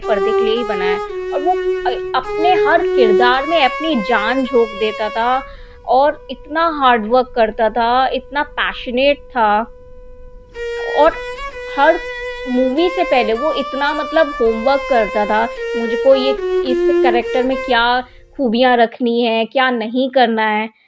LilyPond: \new Staff \with { instrumentName = "viola" } { \time 4/4 \tempo 4 = 108 g'4 gis'4 fis'2 | gis'4 fis'4 cis''4 c''4 | cis''2 b'2~ | b'1~ |
b'2. ais'4 | b'8 cis''16 b'2~ b'16 c''4 | d''2 c''2 | ais'4 gis'8 fis'8 f'4 ais'8 c''8 | }